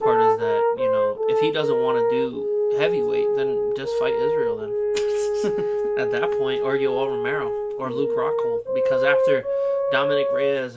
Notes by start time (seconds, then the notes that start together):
0.00 A4
0.38 A#4
0.77 C5
1.16 A4
1.54 A#4
2.32 G#4
3.83 A#4
4.58 G#4
7.86 A#4
8.65 C5
9.42 C#5